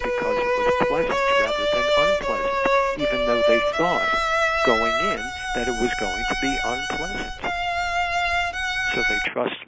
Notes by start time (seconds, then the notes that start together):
0.00 B4
1.09 C#5
1.46 D5
2.22 C#5
2.99 D5
3.72 E5
5.16 F#5
7.43 F5
8.53 F#5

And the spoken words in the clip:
because it was pleasant rather than unpleasant, even though they thought going in that it was going to be unpleasant. So they trust